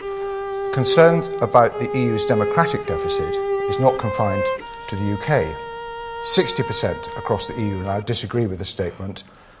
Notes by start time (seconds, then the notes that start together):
0.00 G4
1.71 G#4
2.85 G4
4.00 C5
4.59 A#4